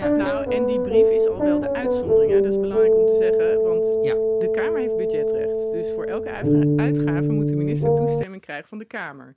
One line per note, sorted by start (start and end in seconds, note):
0.01 0.23 D4
0.23 0.46 C#4
0.46 0.90 B3
0.90 1.36 A3
1.39 1.60 D4
1.60 1.82 C#4
1.82 2.05 B3
2.07 2.28 A3
2.28 2.72 G3
2.72 6.38 A3
6.43 7.80 D3
7.82 8.23 A#3